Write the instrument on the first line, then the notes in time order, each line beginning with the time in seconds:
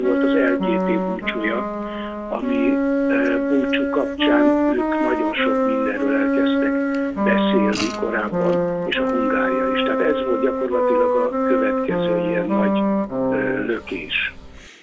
bassoon
0.00 C#4
0.59 F#3
1.21 G#3
2.40 C#4
4.17 D4
4.76 D#4
5.35 C4
5.94 C#4
7.15 G3
7.75 G#3
8.30 F3
8.93 C4
10.70 B3
11.30 C4
11.88 F3
12.47 G3
13.08 C3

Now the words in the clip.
volt az LGT búcsúja, ami e, búcsú kapcsán ők nagyon sok mindenről elkezdtek beszélni korábban, és a Hungária is. Tehát ez volt gyakorlatilag a következő ilyen nagy e, lökés.